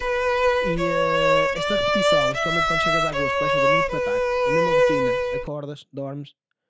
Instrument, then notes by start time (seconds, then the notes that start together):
violin
0.00 B4
0.77 C#5
1.55 D5
2.34 E5
3.12 C#5
3.88 B4